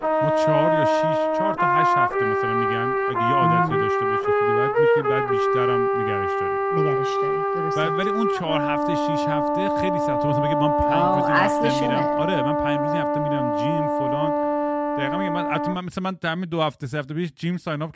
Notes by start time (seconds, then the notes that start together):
0.01 D#4
1.57 F4
2.11 G4
3.14 F4
3.70 G4
4.23 G#4
4.74 A#4
5.03 G#4
5.27 G4
8.43 D4